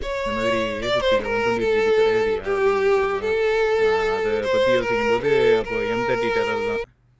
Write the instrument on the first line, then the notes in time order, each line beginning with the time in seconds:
violin
0.02 C#5
0.82 D5
1.00 C5
1.24 A#4
1.59 A4
2.44 G4
3.21 A4
4.42 C5
4.81 A#4
5.23 A4
5.64 A#4